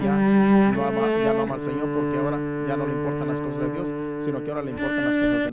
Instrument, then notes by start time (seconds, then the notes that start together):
cello
0.00 G3
0.74 A3
1.49 D3
4.77 D4